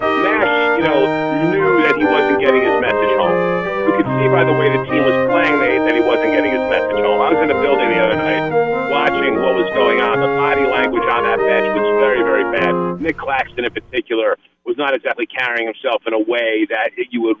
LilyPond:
<<
  \new Staff \with { instrumentName = "trumpet" } { \time 4/4 \tempo 4 = 148 dis''4 f''4 g''2 | f''4 g''4 dis''4 c''4 | d''2 c''2 | dis''4 f''4 g''2~ |
g''4 f''2. | g''4 f''2 dis''4~ | dis''4 f''2 cis''4 | dis''4 c''4 ais'4 gis'4 | }
  \new Staff \with { instrumentName = "horn" } { \time 4/4 ais'1~ | ais'8. gis'16 g'2 c''4~ | c''4 b'4 g'2 | c''4. ais'2~ ais'8 |
c''2 ais'2~ | ais'2 f'4 ais'4 | gis'2. ais'4~ | ais'4 gis'4 f'2 | }
  \new Staff \with { instrumentName = "trombone" } { \time 4/4 g'4 d'4 dis'2 | f'4 d'4 c'8 d'8 dis'4 | gis'4 g'8 f'8 dis'2 | g'4 f'4 dis'2~ |
dis'2 d'8 c'8 d'4 | dis'4 ais8 c'8 cis'2 | c'4 cis'4. dis'8 f'4 | dis'2 cis'4 c'4 | }
  \new Staff \with { instrumentName = "tuba" } { \time 4/4 dis'4 ais4 dis2 | ais4 b4 c'8 ais8 gis8 g8 | f4 g4 c2 | c'4 d'4 dis'4. d'8 |
c'8 ais8 gis4 ais8 gis8 g8 f8 | dis4 ais4. gis8 fis4 | gis4 cis4 cis'8 c'8 ais8 gis8 | g4 gis4 ais4 f4 | }
>>